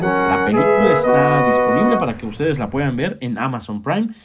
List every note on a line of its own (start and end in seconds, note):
0.00 0.50 F#3
0.00 0.52 C#4
0.00 0.52 A#4
0.00 0.52 F#5
0.50 0.75 G#3
0.50 1.02 G#4
0.50 2.06 B4
0.50 1.03 E5
0.79 1.04 A#3
1.03 2.05 B3
1.03 2.07 F#4
1.03 2.03 D#5